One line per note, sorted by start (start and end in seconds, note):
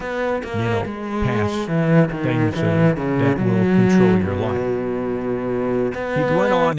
0.00 0.42 B3
0.43 0.85 A#3
0.85 1.67 G#3
1.67 2.09 E3
2.11 2.53 D#3
2.55 2.97 E3
2.97 3.36 C#3
3.36 4.21 F#3
4.23 5.92 B2
5.94 6.73 B3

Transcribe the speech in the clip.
you know, pass things uh, that will control your life. He went on.